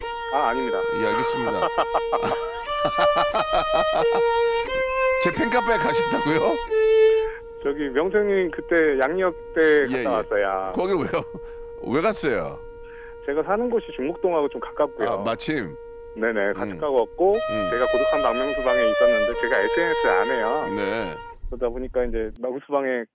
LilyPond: \new Staff \with { instrumentName = "violin" } { \time 4/4 \tempo 4 = 90 ais'1 | d''4 dis''4 ais'4 c''4 | ais'2 a'4 ais'4~ | ais'1~ |
ais'1~ | ais'1~ | ais'2 dis''2 | d''4 ais'2. | }